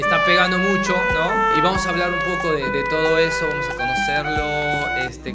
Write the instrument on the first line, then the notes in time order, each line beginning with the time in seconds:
trumpet
0.01 D5
0.44 C#5
0.85 B4
1.28 A4
1.72 C#5
2.60 B4
3.78 G5
4.23 F#5